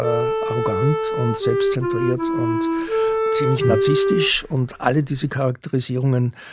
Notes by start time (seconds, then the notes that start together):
0.00 A4
1.40 G4
1.79 F4
2.16 E4
2.87 A4
3.58 G4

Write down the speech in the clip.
arrogant und selbstzentriert und ziemlich narzisstisch und alle diese Charakterisierungen